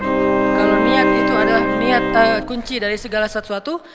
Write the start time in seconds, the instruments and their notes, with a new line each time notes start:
0.00 bassoon C3, horn G3, viola D#4, trumpet C5